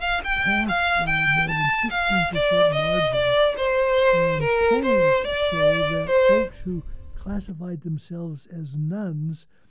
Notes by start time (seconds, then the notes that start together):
0.00 F5
0.24 G5
0.68 F5
1.06 G5
1.48 A5
1.90 F5
2.34 D5
2.72 D#5
3.13 D5
3.57 C5
4.40 A#4
4.82 C5
5.24 D5
6.06 C5